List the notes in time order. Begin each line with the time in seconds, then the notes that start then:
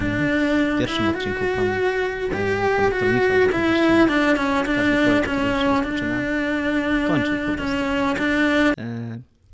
0.00 D4
0.86 E4
1.14 F#4
2.33 G4
2.91 F#4
3.52 E4
4.08 D4
4.36 C#4
4.65 D4
5.26 C#4
5.83 D4
7.58 C#4
8.18 D4